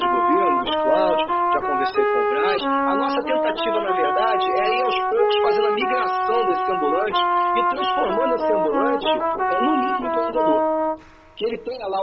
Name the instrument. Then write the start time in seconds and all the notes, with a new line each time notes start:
trombone
0.00 F4
0.67 D#4
1.28 F4
1.61 F#4
1.94 G#4
2.59 C#4
3.23 D#4
3.55 E4
3.87 F#4
5.16 G#4
5.79 F#4
7.11 F4
7.77 F#4
8.07 E4
8.39 D#4
8.70 C#4
9.04 D#4
9.19 E4
9.38 F#4
10.01 E4
10.33 D#4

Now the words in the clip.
de governo, Luiz Cláudio, já conversei com o Braz. A nossa tentativa, na verdade, é ir aos poucos fazendo a migração desse ambulante e transformando esse ambulante é, num microempreendedor que ele tenha lá